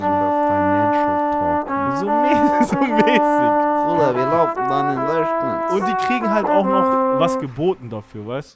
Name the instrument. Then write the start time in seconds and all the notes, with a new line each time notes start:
trombone
0.00 D4
1.67 C#4
2.06 D4
2.71 C#4
2.89 D4
4.15 E4
4.56 F#4
4.96 E4
5.80 F#4
6.21 E4
6.46 D4
6.62 C4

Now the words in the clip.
so. über Financial Talken. So, mä so mäßig. Bruder, wir laufen dann Investments. Und die kriegen halt auch noch was geboten dafür, weißt